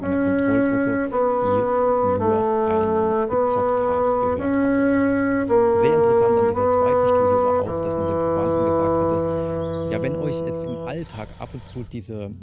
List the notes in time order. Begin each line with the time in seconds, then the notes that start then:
0.00 C#4
1.11 B3
2.18 A3
3.28 B3
4.37 C#4
5.48 A#3
6.53 B3
7.65 E3